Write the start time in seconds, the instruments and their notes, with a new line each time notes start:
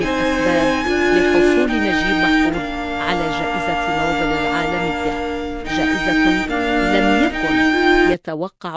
0.00 cello C4, viola D#4, violin C5 G#5
0.84 cello D4, viola F4, violin A#4
1.67 viola D#4, cello D#4, violin G5
2.53 cello A#3, viola D4, violin F5
5.64 viola D#4, cello D#4, violin G5
6.48 viola A#3, cello D4, violin F5
7.29 viola D#4, cello D#4, violin G5
7.72 viola F4